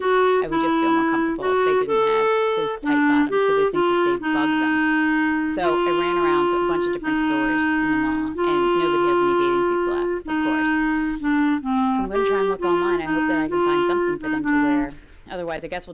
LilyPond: \new Staff \with { instrumentName = "clarinet" } { \time 4/4 \tempo 4 = 129 fis'4 e'2 fis'4 | a'2 d'4 g'4 | f'4 dis'2. | f'2. dis'4~ |
dis'2 f'2~ | f'2 dis'2 | d'4 c'4 g'4 f'4 | dis'4 f'4. dis'8 d'4 | }